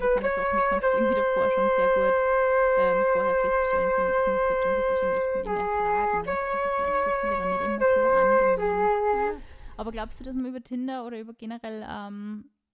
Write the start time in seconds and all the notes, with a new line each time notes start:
0.00 B4
0.22 C#5
0.81 C5
5.45 G#4
6.26 C#5
7.80 C5
8.57 G#4